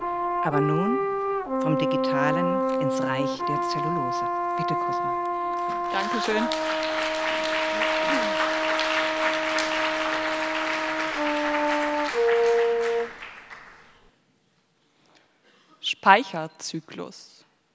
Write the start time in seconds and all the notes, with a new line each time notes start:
0.00 F4
0.51 G4
1.46 C4
3.38 F4
6.30 D#4
11.14 D4
12.11 A#3